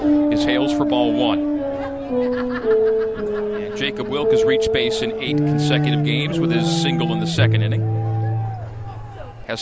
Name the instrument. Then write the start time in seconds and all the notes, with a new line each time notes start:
tuba
0.00 D4
1.57 C#4
2.09 B3
2.62 A3
3.16 G#3
4.20 A3
5.25 D3
6.30 E3
7.36 A2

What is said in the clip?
is Hales for ball one. And Jacob Wilk has reached base in eight consecutive games with his single in the second inning. Has